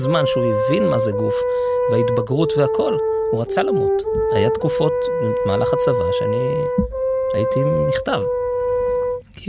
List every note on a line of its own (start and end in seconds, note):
0.00 1.11 C5
1.11 2.26 B4
2.28 3.44 A4
3.45 4.03 G4
4.03 4.59 A4
4.59 6.90 B4
6.91 8.06 C5
8.08 9.22 B4